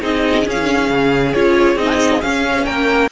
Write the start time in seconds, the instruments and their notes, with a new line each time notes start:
0.00 cello C4, viola D#4, violin G#4 D#5
0.44 viola C#4, cello C#4, violin F5
0.89 cello C#3
1.33 cello C#4, viola F4, violin C#5
1.75 cello C4, viola D#4, violin D#5
2.21 viola C#4, cello C#4, violin F5
2.65 cello A#3, violin A#4 G5